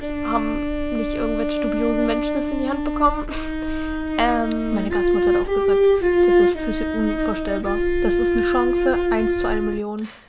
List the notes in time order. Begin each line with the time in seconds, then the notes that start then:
0.00 D4
3.29 D#4
4.90 F4
5.46 G4
6.00 F4
6.54 D#4
7.64 F4